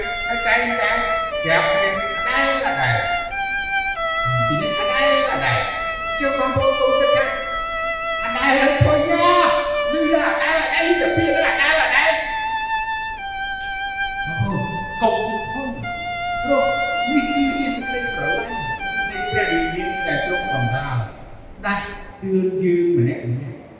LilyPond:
\new Staff \with { instrumentName = "violin" } { \time 4/4 \tempo 4 = 91 f''4 e''4 d''4 e''4 | f''4 g''4 e''4 d''4 | e''2 d''4 e''4~ | e''4 d''2. |
g''2 a''2 | g''2 a''2 | f''2. g''4 | a''8 g''8 fis''4 g''2 | }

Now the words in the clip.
ហើយតែងតែប្កុំធុញព្រោះនេះគឺជាសេចក្តីស្រឡាញ់នៃព្រះវិញ្ញាណដែលទ្រង់កំដៅដាស់តឿនយើងម្នាក់ម្នាក់